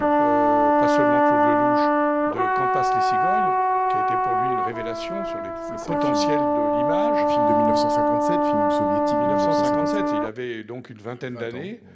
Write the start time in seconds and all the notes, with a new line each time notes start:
0.00 D4
2.37 F#4
4.71 E4
5.87 D4